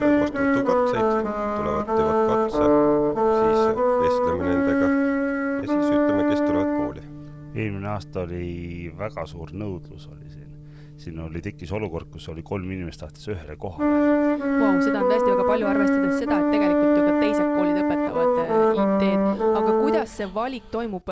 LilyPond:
\new Staff \with { instrumentName = "bassoon" } { \time 4/4 \tempo 4 = 96 d'8 cis'8 b8 a8 gis4 a4 | d4 a4 b4 cis'4~ | cis'4 d'2 d4~ | d1~ |
d1~ | d2 d'4 cis'4 | b4 cis'4 d'2~ | d'4 b8 a8 g4 a4 | }